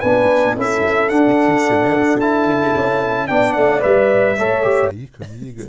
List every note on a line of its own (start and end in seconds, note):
0.00 0.57 B3
0.00 0.57 D4
0.00 0.55 B4
0.00 0.55 G#5
0.55 1.11 C#4
0.55 1.10 E4
0.55 3.27 A4
0.55 1.09 E5
1.09 2.19 D4
1.09 2.74 D4
1.09 2.18 F#5
2.19 3.28 E4
2.19 3.27 A5
2.75 3.29 C#4
3.27 3.56 B3
3.27 3.80 D4
3.27 4.36 D5
3.27 3.52 G5
3.52 3.83 A3
3.52 3.80 F#5
3.80 4.38 G3
3.80 4.35 B4
3.80 4.91 E5
4.38 4.91 A3
4.38 4.63 A4
4.38 4.91 C#5
4.63 4.90 G4